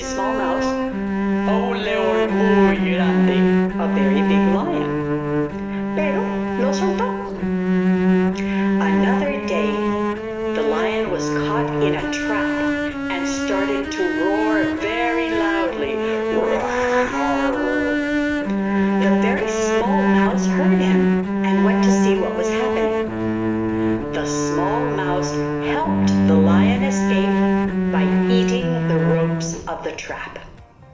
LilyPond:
\new Staff \with { instrumentName = "cello" } { \time 4/4 \tempo 4 = 65 c'4 g4 a8 g8 fis4 | g4 d4 g2 | fis4 g4 gis4 a4 | d4 d'4 cis'4 dis'4 |
e'4 a4 b8 cis'8 d'4 | g4 a8 g8 fis4 g4 | a4 a,4 d2 | g,4 g4 fis4 e4 | }